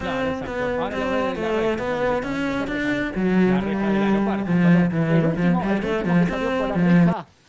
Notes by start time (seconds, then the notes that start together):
0.00 C4
0.46 B3
0.91 C4
1.35 A3
1.78 B3
2.22 C#4
2.67 D4
3.15 F#3
3.60 G3
4.46 F3
4.91 E3
5.36 F3
5.62 G3
5.82 A3
6.04 F3
6.28 C4
6.74 F3